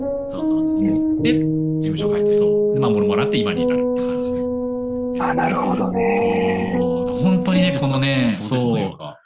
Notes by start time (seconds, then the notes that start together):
0.00 C#4
0.37 D#4
1.19 D#3
1.98 G#3
3.55 B3
5.92 A#3
6.71 B3
7.52 C#4